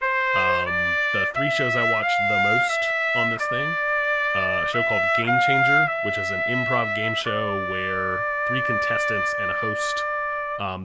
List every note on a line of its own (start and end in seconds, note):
0.01 0.65 C5
0.65 1.33 D5
1.35 2.02 E5
2.02 2.69 F5
2.69 3.37 E5
3.39 4.73 D5
4.73 5.23 E5
5.26 5.88 F5
5.88 7.23 E5
7.24 10.60 D5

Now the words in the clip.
Um, the three shows I watched the most on this thing uh, a show called Game Changer, which is an improv game show where three contestants and a host. Um,